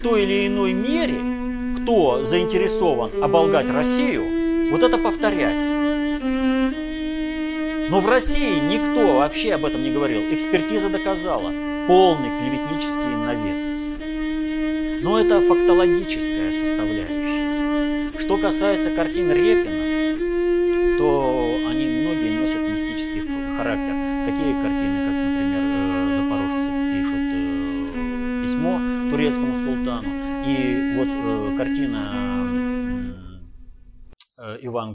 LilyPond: \new Staff \with { instrumentName = "viola" } { \time 4/4 \tempo 4 = 58 b2 a4 g8 b8 | e'4 d'4 c'8 dis'4. | d'4 dis'2 d'4~ | d'4. dis'4 f'4 dis'8~ |
dis'8 d'4 dis'4 f'8 dis'8 f'8~ | f'8 dis'2 cis'4.~ | cis'2. b4~ | b4 cis'2 b4 | }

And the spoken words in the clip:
той или иной мере, кто заинтересован оболгать Россию, вот это повторять. Но в России никто вообще об этом не говорил. Экспертиза доказала полный клеветнический навет. Но это фактологическая составляющая. Что касается картин Репина, то они многие носят мистический характер. Такие картины, как, например, э, запорожцы пишут э, письмо турецкому султану. И вот э, картина Иван